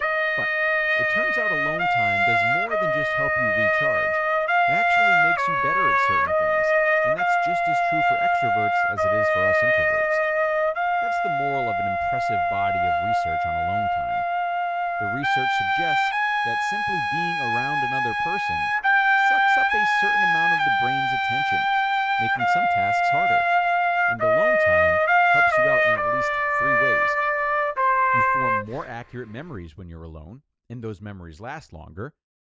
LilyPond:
\new Staff \with { instrumentName = "trumpet" } { \time 4/4 \tempo 4 = 67 dis''2 f''4 dis''4~ | dis''4 f''4 cis''4 dis''4 | f''2 dis''2 | f''1~ |
f''4 g''4 gis''2~ | gis''4 g''4 gis''4 g''4~ | g''4 f''2 dis''4 | f''8 dis''8 d''2 c''4 | }